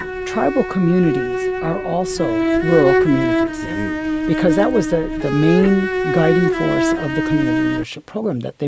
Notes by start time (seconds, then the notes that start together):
0.00 F#4
2.18 E4
2.60 F#4
3.04 E4
3.47 D#4
5.20 G#4
5.66 F#4
6.52 E4
6.95 D#4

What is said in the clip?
tribal communities are also rural communities Yep. Mm-hmm. because that was the, the main guiding force of the community leadership program that they